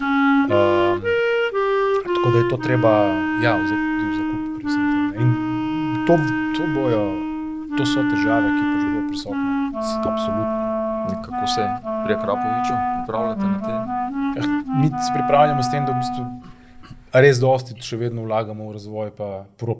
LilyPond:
\new Staff \with { instrumentName = "clarinet" } { \time 4/4 \tempo 4 = 117 cis'4 f'4 ais'4 g'4 | f'4 dis'2.~ | dis'4 d'4 dis'2~ | dis'2. d'4~ |
d'2 cis'4 a4~ | a2 b4 a4 | b4. a8 g8 a8 b8 cis'8 | d'8 c'8 b2. | }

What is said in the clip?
Um, tako da je to treba ja, vzeti tudi v zakup pri vsem tem. Ne? In to, to, bojo, to so težave, ki pač bojo prisotne. Absolutno. Ne? Kako se pri Akrapoviču pripravljate na te? Eh, Mi se pripravljamo s tem, da v bistvu res dosti še vedno vlagamo v razvoj, pa